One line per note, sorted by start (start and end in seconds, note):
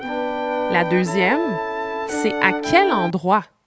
0.00 1.04 B3
0.00 1.03 B4
0.00 1.03 G5
0.07 1.05 D4
1.03 2.08 C#4
1.03 2.08 E4
1.03 3.09 A4
1.03 2.08 A5
2.08 3.10 D4
2.08 2.61 D4
2.08 2.60 F#5
2.61 3.10 E4
2.61 3.10 G5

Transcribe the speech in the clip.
La deuxième, c'est à quel endroit